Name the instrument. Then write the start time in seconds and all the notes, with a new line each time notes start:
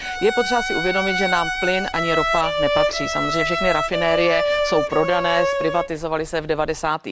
violin
0.00 F#5
1.93 E5
2.42 D5
2.92 E5
3.91 D5
4.90 C#5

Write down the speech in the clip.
Je potřeba si uvědomit, že nám plyn ani ropa nepatří. Samozřejmě všechny rafinérie jsou prodané, zprivatizovaly se v 90.